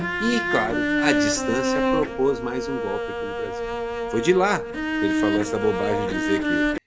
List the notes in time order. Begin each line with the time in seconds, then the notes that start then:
0.00 F4
0.70 D4
1.35 C4
2.05 A#3
4.73 D#4
5.42 A#3
6.11 D#4
6.42 D4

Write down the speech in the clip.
E, claro, à distância, propôs mais um golpe aqui no Brasil. Foi de lá que ele falou essa bobagem de dizer que,